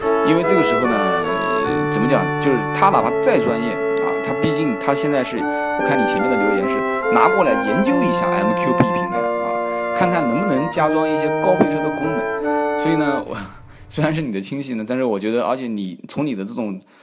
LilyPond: <<
  \new Staff \with { instrumentName = "trumpet" } { \time 4/4 \tempo 4 = 145 a'4 e''4 d''4 cis''4 | d''2. e''4~ | e''1~ | e''4 fis''4 g''4 f''4 |
e''4 f''4 g''4 a''4~ | a''2 f''2~ | f''4. ais''8 g''2~ | g''2 fis''2 | }
  \new Staff \with { instrumentName = "horn" } { \time 4/4 e'2 a'2~ | a'1~ | a'1~ | a'2 g'2~ |
g'4 a'4 ais'8 c''4.~ | c''2 d''2~ | d''2 ais'2~ | ais'4 a'2. | }
  \new Staff \with { instrumentName = "trombone" } { \time 4/4 cis'4 b4 fis'4 e'4 | fis'2. cis'4~ | cis'1~ | cis'4 d'2. |
c'4. f'4 e'8 f'4~ | f'1~ | f'2 dis'2~ | dis'4 e'4 d'2 | }
  \new Staff \with { instrumentName = "tuba" } { \time 4/4 a4 gis4 fis4 a4 | d2. a4~ | a1~ | a4 d'4 b2 |
c'4 a4 c'4 f4~ | f2 ais2~ | ais2 dis2 | d'4 cis'4 d'2 | }
>>